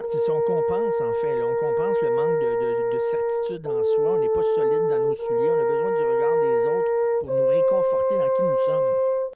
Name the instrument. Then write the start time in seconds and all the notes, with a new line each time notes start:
horn
0.00 A#4
3.64 A4
5.19 A#4
7.27 C5